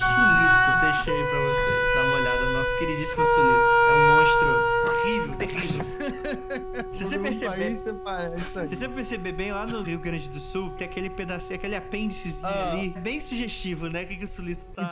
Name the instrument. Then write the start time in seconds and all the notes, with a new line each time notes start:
oboe
0.00 F#4
1.06 B4
3.16 A#4
5.26 F#4